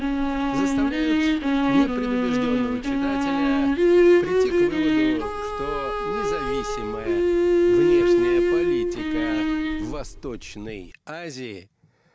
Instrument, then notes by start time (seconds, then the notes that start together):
viola
0.00 C#4
0.91 D#4
1.41 C#4
1.87 B3
2.83 C#4
3.76 F4
4.24 F#4
4.50 F4
4.70 D#4
5.20 G#4
7.06 F4
8.97 D#4